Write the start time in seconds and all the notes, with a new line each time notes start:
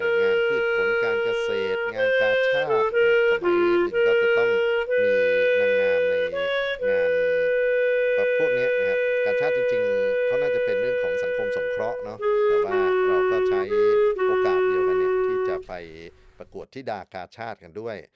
0.00 A#4
1.95 C5
2.67 A4
2.92 A#4
3.41 F4
3.90 A#4
4.87 B4
6.32 C#5
6.79 B4
12.19 G#4
12.68 F#4
13.66 G#4
14.15 F#4